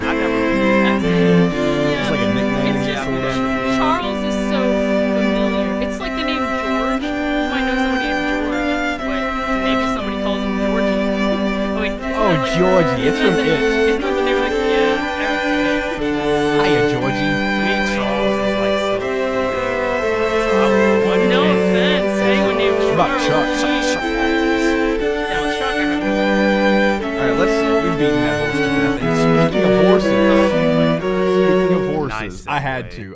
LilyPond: <<
  \new Staff \with { instrumentName = "violin" } { \time 4/4 \tempo 4 = 60 c''4 d''2 e''4 | d''2 e''4 g''4~ | g''8 f''8 e''4 d''2 | e''4 fis''4 g''2 |
fis''4 g''4 d''4 e''4~ | e''4 d''2 g''4~ | g''4 fis''4 g''4 e''4 | fis''4 e''8 d''8 cis''8 d''8 cis''4 | }
  \new Staff \with { instrumentName = "violin" } { \time 4/4 e'4 a'8 f'8 g'2~ | g'1~ | g'1~ | g'4 a'4 g'8 a'8 b'4 |
a'4 b'2 c''4~ | c''2 b'2 | a'2 b'4 a'4~ | a'4 gis'8 ais'8 b'4 ais'4 | }
  \new Staff \with { instrumentName = "viola" } { \time 4/4 c'2 b4 c'4 | b2 c'4 d'8 c'8 | d'4 c'4 b2 | c'2 d'2~ |
d'2 g'2 | a'2 g'4 d'4 | e'4 d'2 cis'4 | d'8 cis'8 b8 fis'8 e'8 b8 fis'4 | }
  \new Staff \with { instrumentName = "cello" } { \time 4/4 a8 g8 f8 d8 g4 c4 | g2 c'4 b4~ | b4 c'4 g2 | c'8 b8 a4 b8 c'8 d'4 |
d4 g2 c'8 b8 | a8 g8 fis4 g8 a8 b4 | c'4 d'4 g4 a4 | d4 e8 fis8 g8 e8 fis4 | }
>>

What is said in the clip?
I never viewed it as it being short. Yeah. It's like a nickname, It's yeah, I sort of. a nickname. Charles is so familiar. It's like the name George. You might know somebody named George, but maybe somebody calls him Georgie. oh wait, isn't oh, that like, Georgie. It's isn't from that the- It. Isn't that the name of the? Yeah, I haven't seen it. but- Hiya, Georgie. To me, Alright, Charles alright. is like so plain and boring. So I would want to see it. No change offense it to anyone named Charlie. What about Chuck? Jeez. Charles. Now What? Chuck, I have no idea. All right, let's. We've beaten that horse to death. And speaking of horses, Oh my god. speaking of horses, Nice I had to.